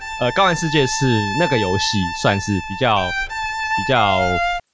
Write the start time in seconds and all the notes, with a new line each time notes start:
0.00 A5
2.96 G5
3.29 A5
3.95 F5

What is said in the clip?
呃，高玩世界是那个游戏算是比较比较